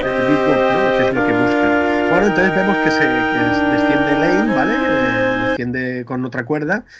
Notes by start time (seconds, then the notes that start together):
0.00 C4 G4 C5 D#5
1.12 D4 F4 A#4 F5
2.24 D#4 G5
3.35 D4
4.46 C4 C5 G#5